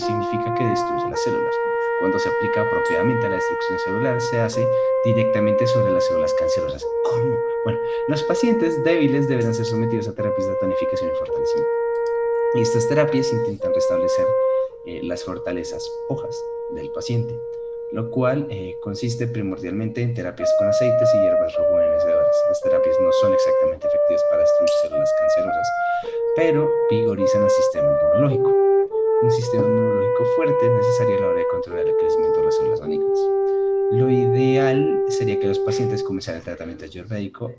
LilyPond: \new Staff \with { instrumentName = "horn" } { \time 4/4 \tempo 4 = 53 f'4 ais'2. | c''2 ais'2~ | ais'4 c''4 ais'2 | c''4 ais'2.~ |
ais'2 dis''4 d''4 | c''4 d''4 dis''8 f''8 ais'4 | c''8 d''8 g'8 a'8 b'2 | a'4 g'2. | }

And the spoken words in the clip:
significa que destruye las células. Cuando se aplica apropiadamente a la destrucción celular, se hace directamente sobre las células cancerosas. ¿Cómo? Bueno, los pacientes débiles deberán ser sometidos a terapias de tonificación y fortalecimiento. Y estas terapias intentan restablecer eh, las fortalezas hojas del paciente, lo cual eh, consiste primordialmente en terapias con aceites y hierbas rejuvenecedoras. Las terapias no son exactamente efectivas para destruir células cancerosas, pero vigorizan el sistema inmunológico un sistema inmunológico fuerte es necesario a la hora de controlar el crecimiento de las células malignas. Lo ideal sería que los pacientes comenzaran el tratamiento ayurvédico